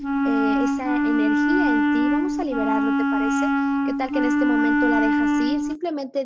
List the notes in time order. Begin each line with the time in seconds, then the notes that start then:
0.00 C#4
0.82 D4
2.47 C#4
4.09 D4